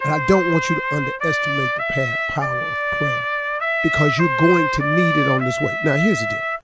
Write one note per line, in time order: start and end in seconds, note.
0.00 1.20 C5
1.20 1.78 D5
1.78 2.38 E5
2.41 3.60 D5
3.60 4.19 E5
4.19 4.79 C5
4.79 5.39 D5
5.39 6.59 E5